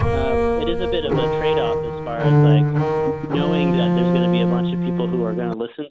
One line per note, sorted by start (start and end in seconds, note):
0.00 1.11 A#3
1.13 2.21 D#3
2.21 2.77 D3
2.77 3.32 D#3
3.34 5.54 F3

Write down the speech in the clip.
Um, it is a bit of a trade off as far as like knowing that there's going to be a bunch of people who are going to listen